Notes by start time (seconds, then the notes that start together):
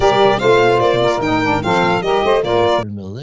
0.00 G3 G4 A#4 D5
0.38 A3 F4 C5 F5
0.79 A#3 D5
1.03 A#4
1.19 D#3 D#4 G5
1.42 D4
1.60 F3 C4 A4 F5
2.01 G3 G4 A#4 D#5
2.23 A3 C5
2.41 A#3 F4 A#4 D5